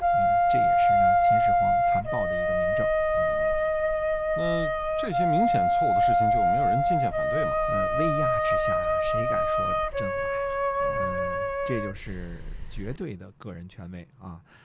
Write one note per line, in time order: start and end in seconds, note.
0.00 2.03 F5
2.04 5.08 D#5
5.08 7.11 F5
7.11 9.91 D#5
9.92 11.95 C#5